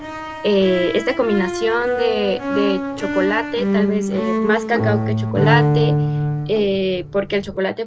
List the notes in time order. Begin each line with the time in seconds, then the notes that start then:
0.00 D#4
0.62 E4
1.21 F4
1.81 B3
2.38 C#4
2.99 D4
3.56 G3
4.16 A3
4.77 A2
5.36 D3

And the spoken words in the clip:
eh, esta combinación de, de chocolate, tal vez eh, más cacao que chocolate, eh, porque el chocolate